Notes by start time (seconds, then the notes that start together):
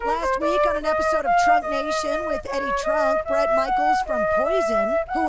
0.00 A#4
0.21 C5
0.40 D5
0.82 D#5
1.24 F5
1.61 D#5
2.46 C#5
2.83 D#5
3.25 E5
3.65 F#5
4.06 D#5
4.44 E5
5.07 F#5